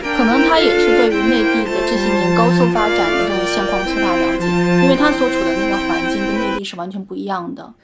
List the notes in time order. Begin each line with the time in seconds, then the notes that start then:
0.00 A#3 D4 A#4 G5
0.29 C4 E4
0.54 D4 F4 A4 F5
1.10 C4 E4 C5 G5
1.37 A#3
1.65 A3 F4 A5
1.93 G3
2.20 F3
2.74 A#3 D5 F5
3.04 A3
3.29 A#3 G5
3.84 C4 E4 C5
4.38 F3 F4 A5
4.93 C4 E4 G5
6.33 B4